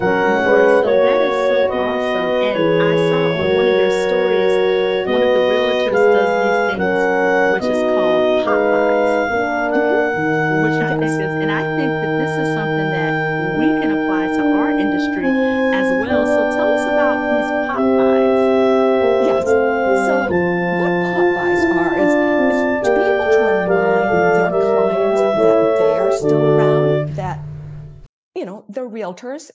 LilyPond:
<<
  \new Staff \with { instrumentName = "clarinet" } { \time 4/4 \tempo 4 = 71 fis''4 cis''4 dis''4 cis''4~ | cis''2 dis''4 f''4 | fis''4 dis''4 f''4. fis''8~ | fis''4 g''2.~ |
g''2 gis''4 g''4~ | g''4 e''2 f''4 | a''2. g''4 | f''4 e''2 d''4 | }
  \new Staff \with { instrumentName = "horn" } { \time 4/4 ais'8 b'8 cis''4 b'2 | ais'2 b'2 | ais'4 fis'4 b'4 ais'4~ | ais'1~ |
ais'2 c''4 d''4~ | d''4 c''2.~ | c''2 d''2~ | d''4. cis''16 b'16 cis''4 a'4 | }
  \new Staff \with { instrumentName = "horn" } { \time 4/4 cis'4 fis'2 gis'4 | fis'2. gis'4 | cis'4 dis'2 d'4 | dis'1~ |
dis'2. d'4~ | d'4 g'2 c'4 | f'2. g'8 a'8 | ais'8 a'8 ais'8 g'8 e'8 a'16 g'16 fis'4 | }
  \new Staff \with { instrumentName = "tuba" } { \time 4/4 fis8 gis8 ais4 b4 e4 | fis2 b4 gis4 | fis4 b4 gis4 ais4 | dis1 |
dis'4 d'4 c'4 b4~ | b4 c'4. ais8 a8 g8 | f4 f'8 e'8 d'8 c'8 ais8 a8 | g8 f8 g4 a4 d4 | }
>>